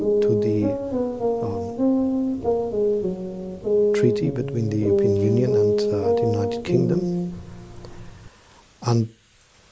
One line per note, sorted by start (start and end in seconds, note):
0.00 0.61 G#3
0.61 0.91 C#4
0.91 1.19 B3
1.19 1.77 A#3
1.77 2.38 C4
2.43 2.71 A#3
2.71 3.01 G#3
3.01 3.62 F#3
3.63 4.21 G#3
4.21 4.81 C#3
4.83 5.44 G3
5.45 6.02 G#3
6.02 6.63 A#3
6.67 7.28 F3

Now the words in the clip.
to the um, treaty between the European Union and uh, the United Kingdom. And